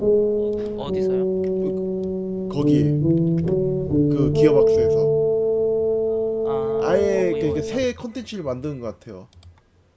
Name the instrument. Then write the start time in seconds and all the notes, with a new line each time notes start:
tuba
0.00 G#3
0.87 F#3
2.60 D3
3.01 E3
3.45 F#3
3.90 D3
4.33 A3